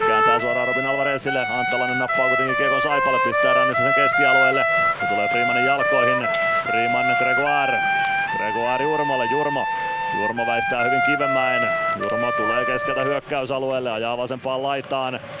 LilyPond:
\new Staff \with { instrumentName = "trumpet" } { \time 4/4 \tempo 4 = 145 a'4 e''2 fis''4~ | fis''4 e''4 d''4 c''4 | d''4 e''4 f''4 e''4 | f''2 d''4 e''4 |
f''2 g''2 | a''1~ | a''4 g''4 f''4 e''4~ | e''4 d''2. | }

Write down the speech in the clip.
Kääntää suoraan Robin Alvarezille. Antalainen nappaa kuitenkin kiekon Saipalle. Pistää rännissä sen keskialueelle. Se tulee Freemanin jalkoihin. Freeman Gregoire. Gregoire Jurmolle. Jurmo Jurmo väistää hyvin Kivemäen. Jurmo tulee keskeltä hyökkäysalueelle, ajaa vasempaan laitaan.